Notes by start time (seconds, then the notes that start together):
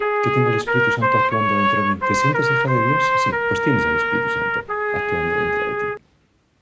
0.00 G#4
0.67 A#4
1.01 C5
1.30 C#5
2.01 C5
2.33 A#4
2.67 C5
3.32 A#4
4.68 G#4